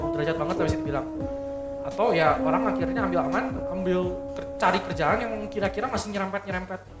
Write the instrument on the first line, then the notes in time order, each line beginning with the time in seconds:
tuba
0.00 E4
0.59 D#4
1.17 C#4
2.36 C4
3.54 C#4